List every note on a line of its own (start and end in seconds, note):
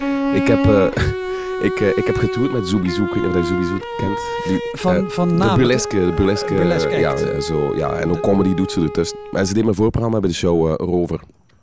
0.00 0.93 C#4
0.94 2.85 F#4
2.85 3.80 F4
3.80 4.75 A#4
4.78 9.53 G#4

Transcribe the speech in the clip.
Ik heb, eh, ik, eh, ik heb getoerd met Zoobizoo. Ik weet niet of je Zoobizoo kent. Die, Van, eh, van de naam. burleske, de burleske, burlesque ja, zo, ja, en ook comedy doet ze ertussen. Maar ze deed mijn voorprogramma bij de show Rover.